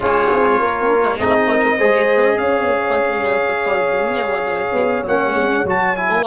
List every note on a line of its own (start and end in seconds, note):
0.00 0.31 C#4
0.00 1.17 F4
0.00 0.59 G#4
0.00 1.19 C#5
0.32 0.59 C4
0.59 1.19 A#3
0.59 1.18 A#4
1.19 1.78 C4
1.19 1.78 D#4
1.19 1.48 G#4
1.19 2.38 D#5
1.48 1.77 A#4
1.77 2.37 G#3
1.77 5.05 G#4
1.77 2.37 C5
2.37 4.72 C#4
2.37 6.23 C#5
2.37 5.05 F5
4.72 5.02 B3
5.06 5.34 A#3
5.06 5.65 C#4
5.06 5.66 F#5
5.34 5.64 G#3
5.64 6.23 F#3
5.64 5.96 F#4
5.64 5.96 A5
5.96 6.23 E4
5.96 6.23 G#5